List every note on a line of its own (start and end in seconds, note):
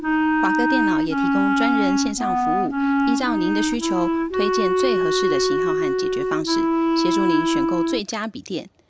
0.00 1.07 D#4
1.07 2.14 C#4
2.14 2.68 B3
2.68 3.21 C#4
3.21 3.75 D#4
3.77 4.30 E4
4.30 6.44 F#4
6.44 8.00 E4